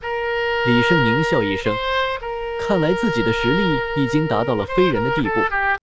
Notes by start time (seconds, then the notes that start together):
0.02 A#4
1.64 C5
2.21 A#4
4.67 C5
4.94 A#4
5.24 A4
5.50 G4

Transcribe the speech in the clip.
李胜狞笑一声，看来自己的实力已经达到了非人的地步，